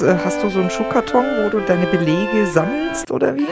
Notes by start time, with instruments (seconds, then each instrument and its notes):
0.00 cello B3, clarinet D4, horn D5, oboe G5
0.50 cello C4, clarinet A4, horn E5
1.04 cello D4, horn D5, oboe F5
1.53 cello E4, clarinet G4, horn C5, oboe G5
2.04 cello F4, clarinet F4, oboe A5
2.54 cello B3, horn D5, oboe G5
2.78 cello C#4, clarinet E4, horn E5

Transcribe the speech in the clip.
Äh, hast du so einen Schuhkarton, wo du deine Belege sammelst oder wie?